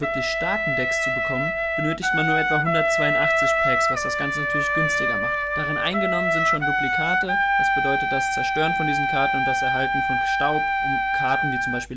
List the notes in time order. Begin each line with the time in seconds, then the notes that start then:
0.01 E5
2.01 F#5
2.65 E5
3.94 D5
5.93 E5
6.60 F#5
7.27 G5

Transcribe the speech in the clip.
wirklich starken Decks zu bekommen, benötigt man nur etwa 182 Packs, was das Ganze natürlich günstiger macht. Darin eingenommen sind schon Duplikate, das bedeutet das Zerstören von diesen Karten und das Erhalten von Staub, um Karten wie zum Beispiel